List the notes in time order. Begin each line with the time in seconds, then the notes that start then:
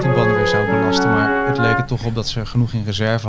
0.00 F3 G#4 C#5
0.34 B4
0.65 F#3 C#4 A4
0.95 F#4
1.23 C#3 G#4
1.56 F4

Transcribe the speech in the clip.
die banden weer zou belasten. Maar het leek er toch op dat ze genoeg in reserve